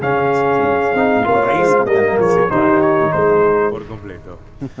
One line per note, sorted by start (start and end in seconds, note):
0.00 0.62 C#3
0.00 0.95 C#4
0.00 1.27 G#4
0.00 1.86 F5
0.62 0.93 C#4
0.93 1.25 C4
0.93 1.24 D#4
1.24 1.56 A#3
1.24 1.86 F4
1.24 1.56 C#5
1.56 1.86 G#3
1.56 1.87 C5
1.86 2.18 G3
1.86 2.49 A#3
1.86 2.18 A#4
1.86 2.17 D#5
2.18 2.49 F3
2.18 2.49 G#4
2.18 2.50 C#5
2.49 3.13 D#3
2.49 3.74 D#4
2.49 3.12 G4
2.49 2.81 C5
2.81 3.12 C#5
3.12 3.77 G#3
3.12 3.75 G#4
3.12 3.74 C5